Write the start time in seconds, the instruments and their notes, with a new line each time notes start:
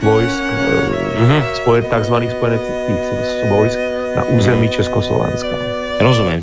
0.00 cello A#3, viola C#4, violin C#5 F#5
0.89 viola F#4, violin E5
1.80 cello B3, violin B4 D#5
5.42 violin D5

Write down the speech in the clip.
vojsk, mm-hmm. spoje, takzvaných spojeneckých vojsk na území mm. Československa. Rozumím.